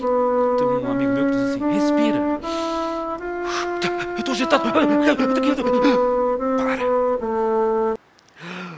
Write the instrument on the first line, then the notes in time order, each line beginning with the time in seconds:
bassoon
0.00 B3
0.80 C#4
1.59 D4
2.41 E4
3.19 F4
4.39 E4
4.78 D4
5.15 C4
5.60 B3
6.38 C4
6.77 B3
7.20 A3